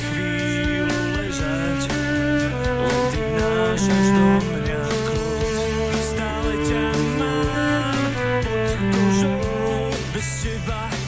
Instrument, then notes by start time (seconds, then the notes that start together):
cello
0.00 D4
1.26 C#4
1.89 D4
2.50 B3
3.13 A3
3.78 G3
4.41 A3
6.29 D3
7.53 D4
7.81 C#4
8.13 B3
8.45 A3
8.77 G3
9.38 A3